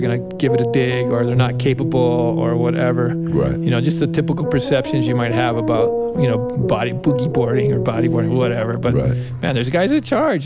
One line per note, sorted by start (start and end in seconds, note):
0.00 0.44 F#3
0.44 0.88 A#3
0.89 1.33 B3
1.34 1.76 B2
1.76 4.41 E3
4.42 4.63 B3
4.63 4.84 C#4
4.84 5.06 D#4
5.06 5.28 B3
5.29 5.51 E4
5.51 5.74 D#4
5.76 6.15 A#3
6.15 6.59 B3
6.61 7.05 F#3
7.05 7.27 B3
7.33 7.49 A#3
7.49 7.71 G#3
7.72 7.93 F#3
7.93 8.37 E3
8.38 8.82 F#3
8.85 9.29 B2